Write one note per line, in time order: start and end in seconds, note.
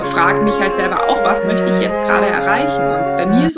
0.00 0.47 C#3
0.00 0.94 F4
0.00 0.93 G#4
0.00 0.94 C#5
0.49 0.71 C#4
0.71 0.94 C4
0.94 1.18 A#3
0.94 1.88 A#4
0.94 1.86 C#5
0.94 1.40 F5
1.18 1.41 G#3
1.42 1.88 F#3
1.42 2.35 D#5
1.86 2.33 G#3
1.86 3.04 G#4
1.86 2.33 C5
2.33 3.26 C#3
2.33 3.49 C#5
2.33 3.25 F5
3.04 3.49 F#4
3.25 3.49 F3
3.25 3.49 F#5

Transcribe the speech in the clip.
frage mich halt selber auch, was möchte ich jetzt gerade erreichen? Und bei mir ist